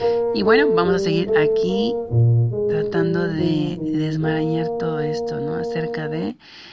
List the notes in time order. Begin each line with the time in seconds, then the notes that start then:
0.00 A#3
0.43 A3
0.84 G3
1.27 A3
1.68 A#3
2.10 A#2
2.51 G#3
2.91 G3
3.37 F3
3.76 D#3
4.22 A#3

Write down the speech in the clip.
Y bueno, vamos a seguir aquí tratando de desmarañar todo esto, ¿no? Acerca de